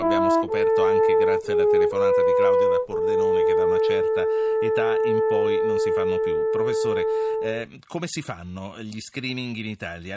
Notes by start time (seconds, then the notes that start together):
0.00 E4
0.48 A4
1.44 G#4
1.90 B4
2.90 A4